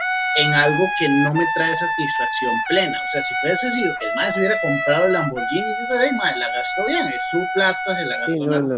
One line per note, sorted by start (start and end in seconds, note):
0.00 0.62 F#5
0.62 1.29 G#5
1.34 2.65 A5
2.65 3.98 F#5
3.99 5.33 E5
5.35 8.35 F#5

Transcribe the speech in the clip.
en algo que no me trae satisfacción plena. O sea, si fuese sido que el más hubiera comprado el Lamborghini, yo diría, "Ay, la gastó bien, es su plata, se la gastó Sí, en no.